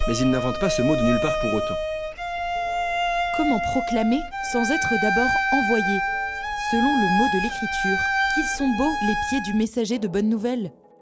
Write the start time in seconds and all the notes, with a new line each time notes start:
0.00 D#5
2.16 F5
4.30 G5
6.42 G#5
7.50 G5
8.58 G#5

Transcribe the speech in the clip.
Mais il n'invente pas ce mot de nulle part pour autant. Comment proclamer sans être d'abord envoyé Selon le mot de l'Écriture, qu'ils sont beaux les pieds du messager de bonne nouvelle